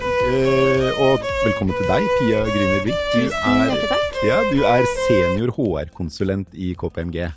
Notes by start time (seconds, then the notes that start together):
0.00 B4
0.43 C#5
0.80 D#5
1.22 C#5
1.68 B4
2.44 C#5
2.87 D5
3.30 E5
3.69 D5
4.13 C5
4.56 B4
4.95 C5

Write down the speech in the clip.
eh, og velkommen til deg, Pia Gryner Brink. Du Tusen er- hjertelig takk. Ja, du er senior HR-konsulent i KPMG.